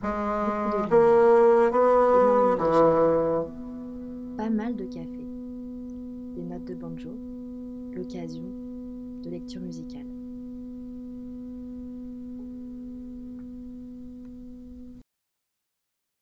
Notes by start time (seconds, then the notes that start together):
0.02 G#3
0.90 A#3
1.71 B3
2.58 E3
3.43 B3